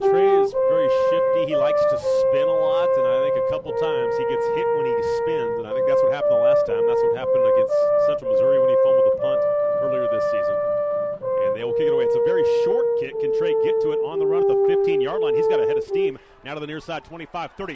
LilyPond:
\new Staff \with { instrumentName = "horn" } { \time 4/4 \tempo 4 = 119 g'4 c''2 d''4 | c''2.~ c''16 ais'8.~ | ais'2.~ ais'16 c''8.~ | c''16 d''4 ais'4 c''4 d''8.~ |
d''16 c''2 d''4.~ d''16~ | d''2~ d''16 c''8. ais'4~ | ais'2 a'2 | g'2 a'4. g'8 | }